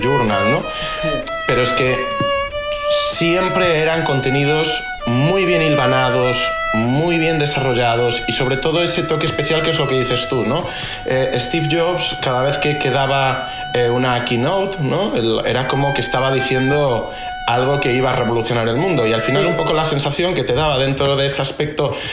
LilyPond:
\new Staff \with { instrumentName = "violin" } { \time 4/4 \tempo 4 = 96 b'8 cis''8 dis''4 e''4 cis''4 | d''4 e''4 fis''2 | d''2 e''4 fis''4~ | fis''2 e''2~ |
e''4 fis''2.~ | fis''1~ | fis''4 g''2 fis''4~ | fis''2 e''2 | }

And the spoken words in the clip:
journal, ¿no? Pero es que siempre eran contenidos muy bien hilvanados, muy bien desarrollados y sobre todo ese toque especial que es lo que dices tú, ¿no? Eh, Steve Jobs, cada vez que quedaba eh, una keynote, ¿no? Era como que estaba diciendo algo que iba a revolucionar el mundo. Y al final un poco la sensación que te daba dentro de ese aspecto